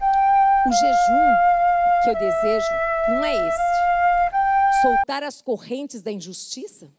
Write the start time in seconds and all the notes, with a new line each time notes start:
0.00 G5
0.70 F5
2.13 E5
3.57 F5
4.32 G5